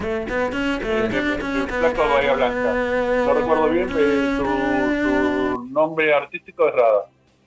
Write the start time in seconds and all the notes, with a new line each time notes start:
0.00 A3
0.28 B3
0.52 C#4
0.82 A3
1.11 D4
1.40 C#4
1.69 B3
1.95 A#3
2.21 B3
3.88 C#4
4.45 D4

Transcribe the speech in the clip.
el, flaco de Bahía Blanca. No recuerdo bien, eh, su, su nombre artístico es Rada.